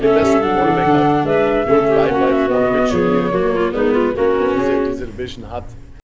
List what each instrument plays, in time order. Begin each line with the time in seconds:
0.00 tuba A3, viola C#4, clarinet A4, flute E5
0.21 tuba G3
0.41 tuba F#3, viola D4, flute F#5
0.60 tuba E3
0.84 tuba D3
1.23 tuba G#3, clarinet B4, flute E5
1.67 tuba A3, viola C#4, clarinet A4
1.88 clarinet G4
2.06 tuba A#3, clarinet F#4, flute F#5
2.29 flute E5
2.47 tuba B3, viola B3, flute D#5
2.89 tuba F3, clarinet G#4, flute C#5
3.31 tuba F#3, viola A#3, clarinet F#4
3.52 clarinet F4
3.71 tuba G#3, viola B3, clarinet D#4, flute B4
3.92 clarinet F4
4.14 tuba A#3, viola C#4, clarinet F#4, flute A#4
4.39 tuba B3
4.56 tuba C#4, flute G#4